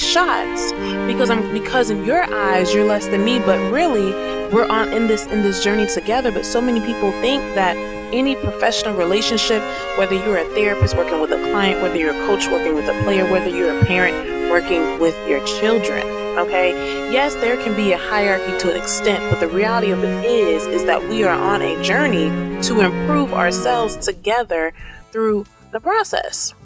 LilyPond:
<<
  \new Staff \with { instrumentName = "violin" } { \time 4/4 \tempo 4 = 80 ais'2. c''4 | cis''4 dis''4 f''4 g''4 | gis''2. dis''4 | f''2 dis''4 f''4 |
g''4 gis''4 fis''4 f''4 | dis''2 f''2 | fis''4 f''4 dis''2 | cis''2 ais'4 dis''4 | }
  \new Staff \with { instrumentName = "violin" } { \time 4/4 f'4 g'2 gis'4 | ais'4 gis'2 ais'4 | c''1 | cis''2 c''8 ais'8 gis'4 |
ais'4 c''4 ais'4 gis'8 ais'8 | c''2 cis''2~ | cis''2. c''4 | gis'2. fis'4 | }
  \new Staff \with { instrumentName = "viola" } { \time 4/4 d'2 dis'2~ | dis'2 cis'2 | dis'2. gis'4~ | gis'4 g'2 f'8 dis'8 |
cis'4 dis'4 cis'8 dis'8 f'8 g'8 | gis'1 | fis'4 gis'4 ais'4 gis'8 fis'8 | f'4 cis'2 ais4 | }
  \new Staff \with { instrumentName = "cello" } { \time 4/4 ais4 g4 dis4 gis4 | g4 c'4 cis'4 ais4 | gis1 | cis'8 c'8 ais4 c'4 cis'8 c'8 |
ais4 gis4 ais8 c'8 cis'4 | gis2 cis'4 c'4 | ais4 gis4 fis4 gis4 | cis4 f4 fis8 f8 fis8 dis8 | }
>>